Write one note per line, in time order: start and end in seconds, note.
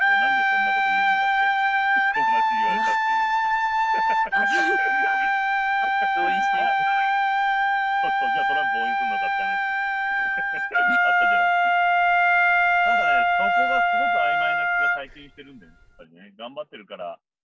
0.00 2.13 G5
2.13 4.28 A5
4.31 10.73 G5
10.73 15.01 F5